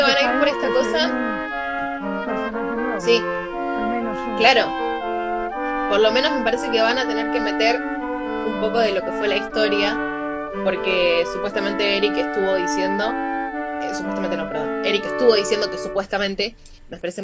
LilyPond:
<<
  \new Staff \with { instrumentName = "flute" } { \time 4/4 \tempo 4 = 120 f''8 dis''8 cis''4 dis''4 f''4 | dis''4 cis''4 c''4 f''4 | gis''4 g''4 f''4 g''4 | a''4 g''4 fis''2~ |
fis''4 e''2 d''4~ | d''2. e''4 | fis''4 a''4 g''4 fis''4 | e''2 d''2 | }
  \new Staff \with { instrumentName = "oboe" } { \time 4/4 gis'4 ais'4 gis'2 | ais'8 c''8 f'8 g'8 a'4 ais'4 | c''2. d''4 | c''4 ais'8 a'2~ a'8 |
b'2 a'8 g'8 fis'4~ | fis'4 b'2 a'4~ | a'1 | b'4 a'2. | }
  \new Staff \with { instrumentName = "clarinet" } { \time 4/4 cis'8 dis'8 f'4 dis'4 cis'4~ | cis'8 c'8 cis'8 dis'8 f'2~ | f'4 e'4 f'4 d'4 | dis'4 e'4 d'2~ |
d'2 cis'4 d'4~ | d'4 g'2 e'4 | d'2 e'4 d'4~ | d'4 cis'4 fis'2 | }
  \new Staff \with { instrumentName = "bassoon" } { \time 4/4 cis'8 c'8 ais4 c'4 cis'4 | g8 a8 ais4 f4 cis'4 | c'4. ais8 a4 b4 | c'4 cis'4 d'4. cis'8 |
b8 a8 g4 a4 d4~ | d4 g8 a8 b4 cis'4 | d'2 cis'4 d'4 | g4 a4 d2 | }
>>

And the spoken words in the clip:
van a ir por esta cosa. un personaje nuevo, Sí, al menos uno. claro. Por lo menos me parece que van a tener que meter un poco de lo que fue la historia, porque supuestamente Eric estuvo diciendo, eh, supuestamente no, perdón, Eric estuvo diciendo que supuestamente, me parece